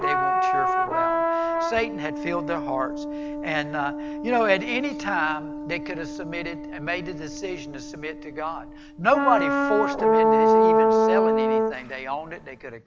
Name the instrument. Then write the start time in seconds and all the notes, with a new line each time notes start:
trombone
0.00 F#4
0.90 E4
1.74 D4
9.11 C#4
9.99 A3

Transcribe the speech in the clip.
they weren't cheerful about it. Satan had filled their hearts. And, uh, you know, at any time, they could have submitted and made the decision to submit to God. Nobody forced them into even selling anything. They owned it. They could have